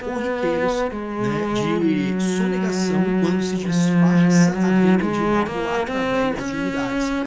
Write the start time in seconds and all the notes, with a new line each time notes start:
0.00 B3
0.90 G#3
1.81 F#3
3.67 F3
4.53 F#3
5.01 G#3
5.46 A#3
5.87 C4
6.39 C#4